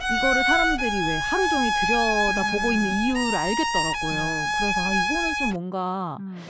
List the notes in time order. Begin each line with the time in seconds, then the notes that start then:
0.00 F#5
0.78 G#5
3.14 A#5
3.94 G#5